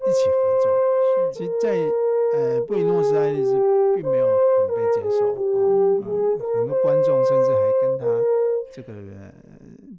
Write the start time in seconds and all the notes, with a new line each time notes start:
0.00 C5
1.35 A#4
2.68 G#4
3.33 G4
4.03 C5
4.68 A#4
5.01 G#4
5.36 G4
6.05 G#4
6.39 A#4
6.68 C5
8.01 A#4